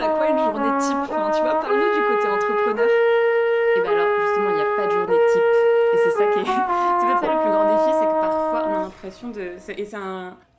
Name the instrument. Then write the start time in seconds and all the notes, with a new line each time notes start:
trombone
0.00 D#4
0.55 C#4
1.10 D#4
1.66 G#4
2.76 A#4
3.86 G#4
5.08 A#4
6.15 G#4
6.46 F#4
6.68 F4
7.25 D#4